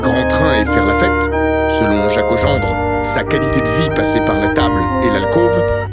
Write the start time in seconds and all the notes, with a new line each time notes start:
0.00 C4 D#4 C5 G#5
0.65 D4 F4 A#4 F5
1.30 D#4 G5
1.94 G#3 C5 F5
2.58 A#3 D4 A#4
3.26 D#3 G4 D#5
3.88 D#4 G5
4.55 D4 F4 A#5
4.89 C4 C5
5.19 A#3 A#4 D5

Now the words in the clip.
grand train et faire la fête, selon Jacques Augendre, sa qualité de vie passée par la table et l'alcôve,